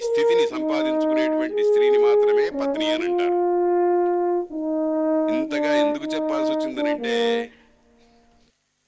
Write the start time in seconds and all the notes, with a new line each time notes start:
0.00 A#4
0.50 D#4
1.49 G#4
2.52 C#4
2.74 D#4
2.97 F4
4.50 D#4
5.48 D4
5.98 D#4
6.76 D4
6.98 A#3